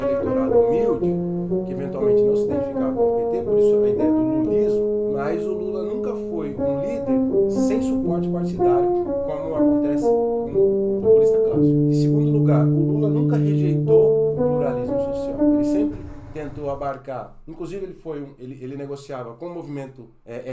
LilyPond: \new Staff \with { instrumentName = "tuba" } { \time 4/4 \tempo 4 = 121 cis'8 c'8 ais4 f4 fis4 | gis4 cis'8 c'8 ais4 gis4 | dis'4 gis2.~ | gis4~ gis16 cis'4 c'8 g8 c'8.~ |
c'16 f4 f'4 cis'4 d'8.~ | d'16 ais4 g4 a4 d8.~ | d1 | a4 b4 cis'4 d'4 | }